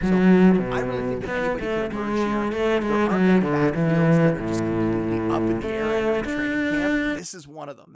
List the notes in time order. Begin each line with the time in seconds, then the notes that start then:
0.01 F#3
0.59 B2
1.27 B3
1.59 A3
1.91 G#3
2.52 A3
2.82 G#3
3.10 F#3
3.42 D3
3.74 E3
4.37 A2
5.62 A3
6.24 D4